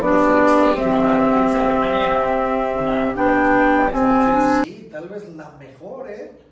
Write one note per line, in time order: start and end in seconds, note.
0.00 0.74 B3
0.00 0.76 D4
0.00 4.64 G4
0.00 0.75 D5
0.74 3.15 C4
0.74 3.16 E5
3.15 3.90 B3
3.15 3.89 D4
3.15 3.90 G5
3.92 4.64 C4
3.92 4.29 C4
3.92 4.64 G#5
4.31 4.64 D4